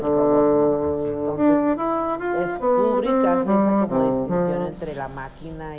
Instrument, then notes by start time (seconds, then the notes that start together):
bassoon
0.00 D3
1.35 D4
1.77 E4
2.18 F4
2.59 B3
3.04 C4
3.45 G3
3.88 C3
4.27 F3